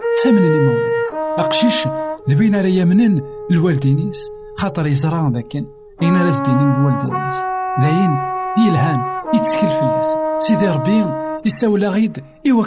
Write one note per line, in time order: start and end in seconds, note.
0.00 1.09 A#4
1.11 2.17 D#4
2.17 5.99 G#4
5.99 7.08 C#4
7.11 9.24 F#4
9.24 11.42 D#4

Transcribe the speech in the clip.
تامن إما ولانسن أقشيش ذبينا ريا منن الوالدينيس خاطر يزرع ذاكن. إنا راس دينين الوالدينيس داين يلهان يتسكل في اللاسن سيدي ربي يساولا غيد إوا